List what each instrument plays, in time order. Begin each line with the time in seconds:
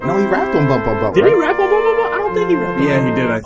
0.00 tuba C4, trombone E4, horn G4, trumpet C5
0.57 horn A4
1.12 tuba A#3, trombone F4, horn A#4, trumpet D5
2.24 tuba F3, horn A4, trumpet C5
2.84 trombone D#4